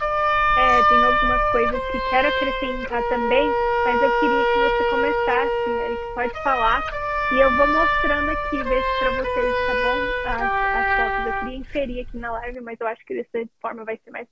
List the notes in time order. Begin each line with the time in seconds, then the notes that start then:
0.00 D5
1.73 C5
2.90 A#4
6.34 D#5
6.92 D5
8.64 C5
9.23 B4
10.38 G4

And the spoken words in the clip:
É, tem algumas coisas que quero acrescentar também, mas eu queria que você começasse, Eric, pode falar. E eu vou mostrando aqui, ver para vocês, tá bom? As, as fotos. Eu queria inserir aqui na live, mas eu acho que dessa forma vai ser mais